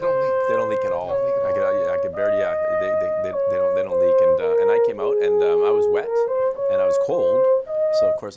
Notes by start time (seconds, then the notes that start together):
0.00 C5
1.07 C#5
2.13 D#5
3.32 C#5
3.88 C5
4.40 A#4
4.97 G#4
6.03 A#4
6.27 C5
6.55 C#5
7.09 C5
7.66 D#5